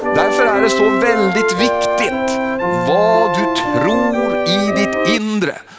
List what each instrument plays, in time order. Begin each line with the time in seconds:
0.00 tuba B3, trombone D4, horn G4, trumpet D5
0.52 tuba C4, trombone C4, trumpet E5
1.04 tuba A3, horn A4, trumpet F5
1.34 trombone F4
1.56 tuba A#3, horn D5, trumpet G5
2.06 tuba C4, trombone E4, horn C5
2.58 tuba F3, trombone F4, trumpet A5
3.13 tuba F4
3.36 tuba E4
3.64 tuba D4, horn D5
3.91 tuba C4
4.13 tuba B3, trombone G4, trumpet G5
4.66 tuba C4, trumpet D#5
4.92 tuba D#4, horn C5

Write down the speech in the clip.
därför är det så väldigt viktigt vad du tror i ditt inre.